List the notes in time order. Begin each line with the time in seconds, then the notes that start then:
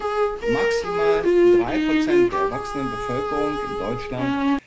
0.00 G#4
0.42 A#4
0.83 G#4
1.23 F4
1.69 D#4
2.08 F4
2.31 G4
2.51 G#4
4.17 C#4